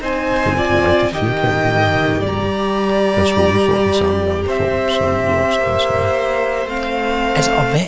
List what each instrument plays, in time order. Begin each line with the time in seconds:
0.00 cello C4, viola D#4, violin C5 G#5
0.56 viola F4, violin D5
1.11 cello D#3, viola G4, violin D#5 G5
2.21 cello G3, violin D5 A#5
4.46 cello C4, violin C5 E5
5.57 cello A#3
6.66 cello A3, viola C4, violin F5